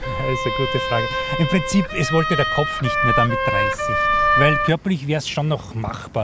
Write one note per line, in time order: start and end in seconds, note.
0.02 1.88 C5
1.88 2.82 D#5
2.83 3.28 D5
3.28 3.75 C5
3.77 4.70 D5